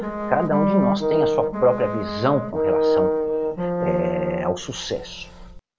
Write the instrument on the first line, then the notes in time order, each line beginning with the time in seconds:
bassoon
0.00 G#3
0.49 G3
0.98 D#3
1.52 G#3
2.51 D#3
3.56 F3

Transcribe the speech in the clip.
Cada um de nós tem a sua própria visão com relação é, ao sucesso.